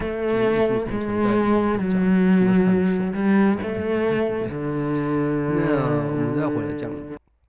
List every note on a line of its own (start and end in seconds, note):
0.00 0.86 A3
0.90 1.78 G#3
1.78 3.13 F#3
3.13 3.58 G3
3.62 4.49 A3
4.49 7.17 D3